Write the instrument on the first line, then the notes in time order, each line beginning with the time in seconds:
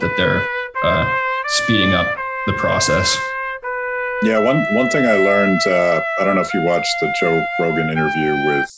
trumpet
0.00 B4
0.75 C5
1.43 D5
2.17 C5
3.62 B4
4.34 E5
6.48 F5
7.94 G5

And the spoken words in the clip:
that they're uh, speeding up the process. Yeah, one one thing I learned. Uh, I don't know if you watched the Joe Rogan interview with